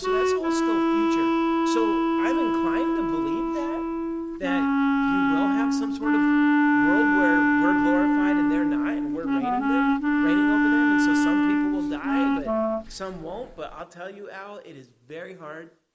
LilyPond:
\new Staff \with { instrumentName = "clarinet" } { \time 4/4 \tempo 4 = 150 fis'4 e'2.~ | e'1~ | e'2. cis'4~ | cis'2. d'4~ |
d'1~ | d'2. cis'8 b8 | cis'4 d'2.~ | d'2 cis'4 a4 | }